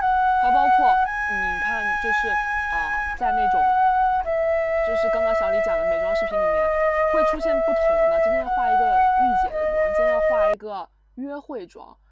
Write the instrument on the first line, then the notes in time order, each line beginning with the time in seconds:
flute
0.00 F#5
1.04 G#5
3.18 F#5
4.24 E5
6.30 D#5
7.38 E5
8.44 F#5
9.49 D#5